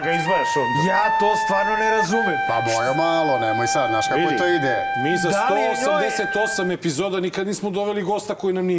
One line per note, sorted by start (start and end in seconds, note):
0.00 0.25 G5
0.25 1.03 A#5
1.03 2.06 A5
2.10 6.72 G5